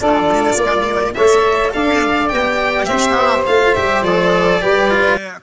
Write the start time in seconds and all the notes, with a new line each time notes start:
0.00 D4 F4 A4 D5
0.56 A#3 D5
1.13 A3 A4 C#5 E5
1.73 D4 D5 F5
2.28 B3 G4 G5
2.85 C4 C5 E5
3.16 B3
3.46 A3 F4 F5
3.74 G3 G4 E5
4.02 F3 A4 D5
4.61 G3 G4 B4
4.90 F4